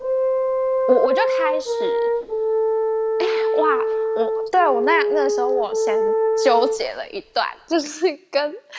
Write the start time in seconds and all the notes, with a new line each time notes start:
0.00 C5
1.66 A#4
2.28 A4
4.55 G#4
5.68 A4